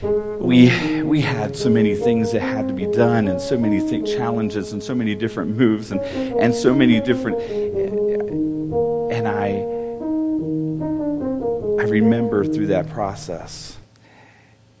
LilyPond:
\new Staff \with { instrumentName = "tuba" } { \time 4/4 \tempo 4 = 150 gis4 f4 dis4 cis4 | gis4 ais4 c'4 gis4 | cis'4 dis'4 gis2~ | gis2~ gis8. cis'8 c'8 ais16~ |
ais8. dis'8 cis'8 c'8 ais8 gis8 g8 gis16~ | gis8. dis4 ais2~ ais16~ | ais4 dis'4 dis4 dis'8 d'8 | c'8 ais8 gis4 ais4 dis4 | }